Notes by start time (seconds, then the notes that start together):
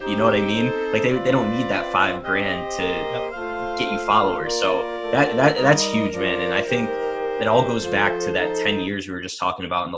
0.00 C4 D#4 G4 C5
0.56 A4
1.09 F4 B4 D5
2.21 G4 C5 D#5
2.78 A#3
3.30 A3 F4 F5
4.44 A#3 A#4 D5
5.02 A3
5.52 D#4 D#5
5.59 G3
6.11 F3 F4 D5
6.64 D#3 G4 C5
7.78 F3 F4 A4
8.33 D#4